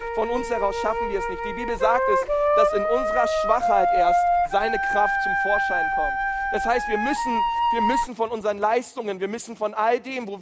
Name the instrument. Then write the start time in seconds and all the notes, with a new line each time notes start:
flute
0.00 A#4
1.79 C5
2.27 D5
2.68 D#5
3.59 F5
4.49 G5
6.71 G#5
7.15 A#5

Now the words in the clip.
Von uns heraus schaffen wir es nicht. Die Bibel sagt es, dass in unserer Schwachheit erst seine Kraft zum Vorschein kommt. Das heißt, wir müssen, wir müssen von unseren Leistungen, wir müssen von all dem, wo